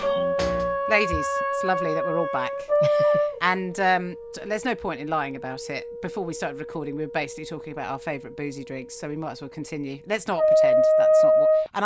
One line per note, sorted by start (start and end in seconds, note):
0.00 2.67 C#5
2.68 3.32 D5
3.32 10.32 A#4
10.37 11.66 D#5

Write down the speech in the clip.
Ladies, it's lovely that we're all back. and um, there's no point in lying about it. Before we started recording, we were basically talking about our favourite boozy drinks, so we might as well continue. Let's not pretend that's not what. And